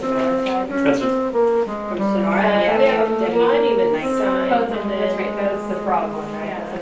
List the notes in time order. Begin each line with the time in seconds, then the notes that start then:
0.00 C4
0.68 C#4
0.99 C4
1.32 A#3
1.65 G#3
1.97 G3
2.66 A3
3.32 A#3
4.01 C4
4.68 G#3